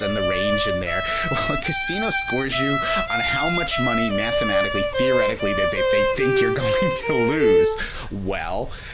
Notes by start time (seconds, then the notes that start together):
0.00 D5
0.86 E5
1.63 G5
2.51 E5
3.07 F5
3.70 E5
4.10 D5
4.92 C5
5.39 D5
5.75 C5
6.16 G4
6.58 C5
7.01 A#4
7.38 A4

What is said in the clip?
and the range in there. Well, a casino scores you on how much money money mathematically, theoretically, that they, they think you're going to lose. Well,